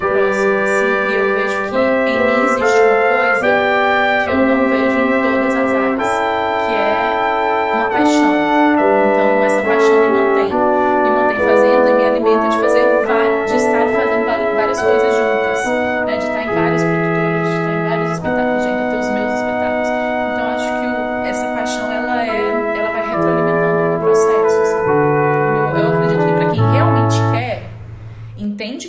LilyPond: <<
  \new Staff \with { instrumentName = "trumpet" } { \time 4/4 \tempo 4 = 70 d''2 e''4 f''4 | g''4 e''2 g''4~ | g''4~ g''16 fis''4 e''4.~ e''16~ | e''16 d''2 cis''8 d''8 e''8.~ |
e''4~ e''16 fis''4. e''4~ e''16~ | e''4~ e''16 fis''2~ fis''8.~ | fis''2 e''4 d''4 | cis''8 b'2~ b'8 a'4 | }
  \new Staff \with { instrumentName = "horn" } { \time 4/4 b'2 c''2 | d''4 c''2 a'4~ | a'2~ a'16 b'4 a'8 g'16~ | g'16 fis'4 e'2 a'8.~ |
a'8. gis'8 cis''4 b'4.~ b'16~ | b'1~ | b'2. gis'4 | a'2 gis'4 e'4 | }
  \new Staff \with { instrumentName = "trombone" } { \time 4/4 g'2. a'4 | g'2. e'4~ | e'4~ e'16 d'2 cis'8.~ | cis'16 d'4 b4 a8 b8 cis'8 d'16~ |
d'16 e'2 dis'4 gis'8.~ | gis'4~ gis'16 dis'2~ dis'8.~ | dis'2 e'2~ | e'4 fis'4 e'8 d'8 cis'4 | }
  \new Staff \with { instrumentName = "tuba" } { \time 4/4 g2 c'8 b8 a4 | b4 c'2 cis'4~ | cis'4~ cis'16 d'4 g4 a8.~ | a16 b4 gis4 a4. b16~ |
b16 cis'4 a4 b4 e8.~ | e4~ e16 b2~ b8.~ | b2 gis4 e4 | a4 d4 e4 a,4 | }
>>